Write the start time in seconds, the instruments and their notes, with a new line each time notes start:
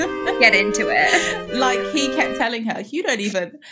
0.00 tuba C4, clarinet D#4 G4, violin C5
0.24 tuba A#3
0.47 tuba G#3, clarinet G#4
0.70 violin D5
0.97 tuba G3, clarinet G#4 C5, violin D#5
1.21 tuba F3
1.46 tuba G3, clarinet G4 B4, violin D5
1.95 tuba C4, clarinet C5, violin D#5